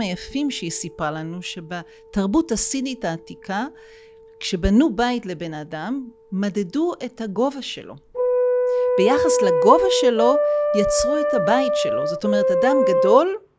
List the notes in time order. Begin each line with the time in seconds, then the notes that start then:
0.00 A4
8.14 B4
10.16 D5
12.22 C5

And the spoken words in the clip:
היפים שהיא סיפרה לנו, שבתרבות הסינית העתיקה, כשבנו בית לבן אדם, מדדו את הגובה שלו. ביחס לגובה שלו, יצרו את הבית שלו. זאת אומרת, אדם גדול,